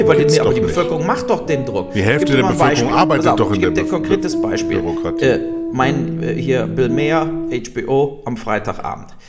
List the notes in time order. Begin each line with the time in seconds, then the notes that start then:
0.00 A3
0.72 B3
1.46 C#4
2.14 D4
2.85 D#4
4.30 E4
5.79 E3
6.86 E4